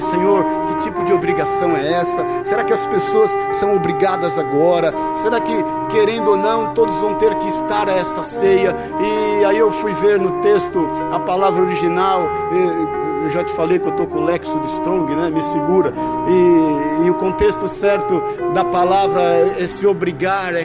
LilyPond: \new Staff \with { instrumentName = "saxophone" } { \time 4/4 \tempo 4 = 98 dis'4. f'8 g'4 f'4 | g'1 | dis'2 d'4 dis'4~ | dis'4. ais4 dis'4.~ |
dis'8 f'4 dis'4 gis'4.~ | gis'2~ gis'8 g'8 f'8 dis'8~ | dis'4 d'4 dis'2~ | dis'4 gis'4 f'4 g'4 | }